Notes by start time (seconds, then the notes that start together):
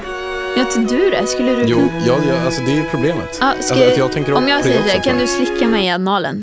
0.00 A#3 F#4 C#5 F#5
0.83 B3 B4 D#5
1.67 E3 E4 G#5
2.53 E4
3.36 D#4 F#4 F#5
4.18 B3 D#5 G#5
5.01 C#4 F4 C#5
5.44 G#4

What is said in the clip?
Ja, till du det? Skulle du... Jo, ja, ja, alltså det är problemet. Ja, alltså, ska jag tänker om jag säger det, kan du slicka mig i analen?